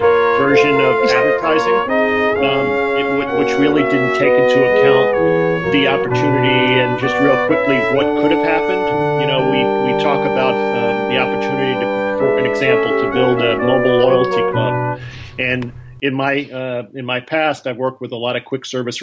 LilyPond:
<<
  \new Staff \with { instrumentName = "trumpet" } { \time 4/4 \tempo 4 = 128 cis''4 f''4. dis''8 cis''4 | dis''4 f''2 fis''4 | e''4 dis''2 cis''4~ | cis''4 b'2 d''4 |
e''4 fis''2. | g''1~ | g''2 e''2 | fis''8 e''8 d''4 cis''4 b'4 | }
  \new Staff \with { instrumentName = "horn" } { \time 4/4 ais'4 c''8 ais'8 c''4 ais'4 | gis'2. fis'4~ | fis'2 gis'2 | fis'2. b'4~ |
b'8 a'2.~ a'8 | ais'1~ | ais'4 b'2 a'8 g'8 | fis'1 | }
  \new Staff \with { instrumentName = "trombone" } { \time 4/4 f'1 | dis'4 cis'2.~ | cis'4 b2. | ais4 d'2 fis'4 |
e'4 d'2.~ | d'1~ | d'2. cis'4~ | cis'4. b4 ais8 d'4 | }
  \new Staff \with { instrumentName = "tuba" } { \time 4/4 ais4 a2 ais4 | c'4 cis'2 ais4~ | ais4 b4 gis4 e4 | fis4 b,2 b4 |
cis'4 d'2 d4 | g1~ | g2 gis4 a4 | ais4 b4 fis4 b,4 | }
>>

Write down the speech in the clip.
version of advertising, um, mm-hmm. it, which really didn't take into account the opportunity and just real quickly what could have happened. You know, we we talk about um, the opportunity to, for an example, to build a mobile loyalty club, and in my uh, in my past, I've worked with a lot of quick service